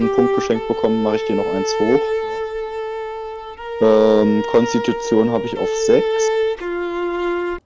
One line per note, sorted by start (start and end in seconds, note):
0.00 0.51 G4
0.53 3.56 A4
3.56 5.56 A#4
5.56 6.57 A4
6.60 7.59 F4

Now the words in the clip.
einen Punkt geschenkt bekomme, mache ich dir noch eins hoch. Ja. Ähm, Konstitution habe ich auf 6.